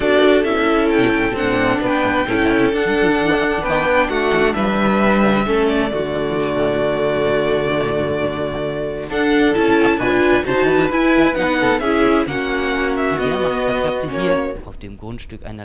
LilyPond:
<<
  \new Staff \with { instrumentName = "violin" } { \time 4/4 \tempo 4 = 132 d''4 e''4 g''4 fis''4 | g''2 fis''2 | g''4 fis''4 e''2~ | e''8 d''2.~ d''8~ |
d''1 | fis''4 a''4 gis''4 a''4 | gis''4 fis''4 e''4 fis''4~ | fis''8 e''8 dis''2 cis''4 | }
  \new Staff \with { instrumentName = "violin" } { \time 4/4 a'1 | b'4 a'2. | b'4 fis'4 b'2 | a'4 fis'2.~ |
fis'1 | a'2 b'4 c''8 b'8~ | b'4. a'8 gis'4 fis'4~ | fis'1 | }
  \new Staff \with { instrumentName = "viola" } { \time 4/4 fis'4 e'2 d'4~ | d'4 e'4 d'2~ | d'1 | cis'4 a2.~ |
a1 | d'4 e'4 f'4 fis'4 | e'4 dis'4 e'4 cis'4~ | cis'4 b2 cis'4 | }
  \new Staff \with { instrumentName = "cello" } { \time 4/4 d'4 cis'2 c'4 | b4 cis'4 d'2 | b4 a4 g2 | a4 d2.~ |
d1 | d'4 cis'4 d'4 dis'4 | e'4 b4 cis'4 ais4~ | ais4 b2 ais4 | }
>>